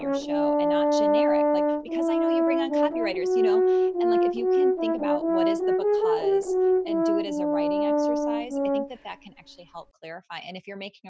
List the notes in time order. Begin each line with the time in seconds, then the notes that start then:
0.00 C#4
0.21 D4
1.87 E4
2.69 D4
2.90 E4
3.13 F#4
3.93 F4
4.35 F#4
4.77 E4
4.99 D4
5.19 E4
5.59 F#4
5.80 G#4
5.99 A4
6.22 G4
6.46 F#4
6.84 E4
7.25 D4
8.48 C#4